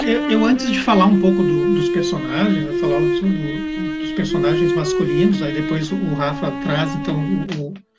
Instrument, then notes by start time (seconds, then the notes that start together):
viola
0.00 D4
0.56 C4
0.86 D#4
1.09 F4
2.15 D#4
2.69 F4
3.24 D#4
4.29 F4
4.81 F#4
5.05 F4
5.33 D#4
5.88 C#4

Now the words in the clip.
eu, eu, antes de falar um pouco do, dos personagens, falar do, do, dos personagens masculinos, aí depois o Rafa traz, então, o,